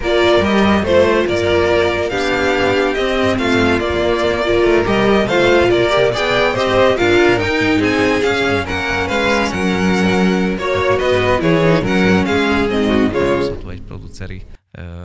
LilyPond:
<<
  \new Staff \with { instrumentName = "violin" } { \time 4/4 \tempo 4 = 142 d''4 dis''4 c''4 d''4~ | d''4 f''2 dis''4 | f''4 d''2~ d''8 dis''8~ | dis''8 f''4 d''4 g''4 dis''8~ |
dis''8 f''4 g''4 gis''4 f''8~ | f''8 fis''4 f''4 fis''4.~ | fis''4 cis''4 dis''4 cis''4 | fis''4 f''4 dis''4 cis''4 | }
  \new Staff \with { instrumentName = "violin" } { \time 4/4 ais'2 c''4 ais'4~ | ais'4 g'2. | f'2~ f'8 ais'4.~ | ais'8 c''4 ais'4 d''4 c''8~ |
c''8 ais'2 gis'4.~ | gis'8 ais'4 b'4 ais'4.~ | ais'4 cis''4 b'4 gis'4 | ais'4 gis'4. fis'8 f'4 | }
  \new Staff \with { instrumentName = "viola" } { \time 4/4 f'4 g'4 f'2~ | f'4 d'2 c'4~ | c'4 ais4. f'4 g'8~ | g'8 f'4. g'8 gis'4 g'8~ |
g'8 f'4 dis'2 cis'8~ | cis'1~ | cis'4 fis'2 e'8 dis'8 | cis'2 c'4 gis4 | }
  \new Staff \with { instrumentName = "cello" } { \time 4/4 ais4 g4 a4 ais4~ | ais4 b2 c'4 | a4 ais2 a8 g8~ | g8 a4 ais4 b4 c'8~ |
c'8 d'4 dis'4 c'4 cis'8~ | cis'8 ais4 gis4 fis4.~ | fis4 ais4 b4 e4 | fis4 gis4 gis,4 cis4 | }
>>